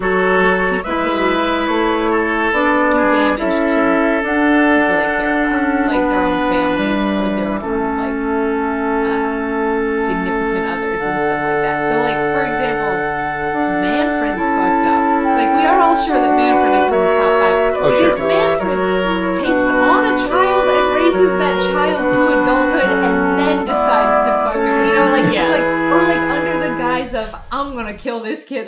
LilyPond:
<<
  \new Staff \with { instrumentName = "flute" } { \time 4/4 \tempo 4 = 71 cis''4 e''4 cis''4 d''4 | e''4 fis''2. | e''1~ | e''4 fis''2.~ |
fis''4 a''4 g''4 fis''4 | e''4 d''8 e''8 cis''4 b'4 | d''4 cis''8 b'4. a'4 | d''4 cis''4 b'2 | }
  \new Staff \with { instrumentName = "oboe" } { \time 4/4 a'4 b'4. a'4 gis'8 | a'2. b'4~ | b'4 a'2.~ | a'1~ |
a'2.~ a'8 b'8 | cis''4 b'8 cis''8 ais'4 fis'4 | b'4 ais'4 fis'2 | e'4 a'4 gis'2 | }
  \new Staff \with { instrumentName = "clarinet" } { \time 4/4 fis'4 e'2 d'4 | e'4 d'2.~ | d'4 cis'2.~ | cis'4 d'2.~ |
d'4 e'2 fis'4~ | fis'4. g'8 fis'8 e'8 d'4 | fis'2 d'4 cis'4 | b4 cis'8 d'8 e'2 | }
  \new Staff \with { instrumentName = "bassoon" } { \time 4/4 fis4 gis4 a4 b4 | cis'4 d'4. cis'8 b4 | g4 a2.~ | a4 d2. |
d'4 cis'2 d'4 | ais4 b8 e8 fis4 b,4 | b4 fis4 b4 fis4 | gis4 a4 e2 | }
>>